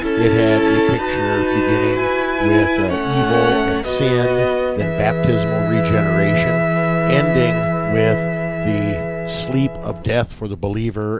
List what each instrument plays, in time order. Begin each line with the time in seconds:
0.00 cello C#4, viola E4, violin A4 A5
0.97 cello D#4, viola F#4, violin B4
1.95 cello E4, violin G#5
2.38 viola E4
2.87 cello A3, viola C#4, violin C#5 F#5
3.83 cello B3, viola F#4, violin B4 D#5
4.77 cello E3, viola G#4, violin E5